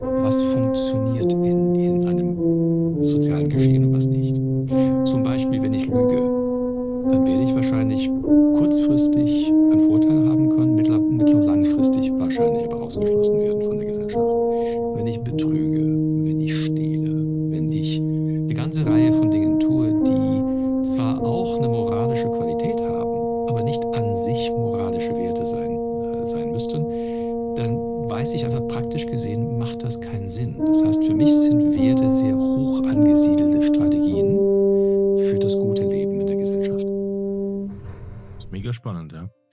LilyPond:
\new Staff \with { instrumentName = "tuba" } { \time 4/4 \tempo 4 = 51 c'4 f4 e8 d8 c4 | c'4 b4 c'4 d'4 | dis'4. d'8 c'8 ais8 gis4 | ais4 dis2. |
dis'4 c'4 ais2~ | ais1~ | ais2 dis'8 d'8 c'4 | d'4 g2. | }